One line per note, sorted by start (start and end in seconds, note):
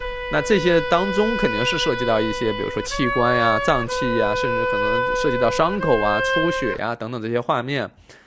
0.00 2.89 B4
2.89 3.86 C#5
3.87 5.79 B4
5.79 6.76 C5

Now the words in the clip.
那这些当中肯定是涉及到一些，比如说器官呀、脏器呀，甚至可能涉及到伤口啊、出血呀等等这些画面。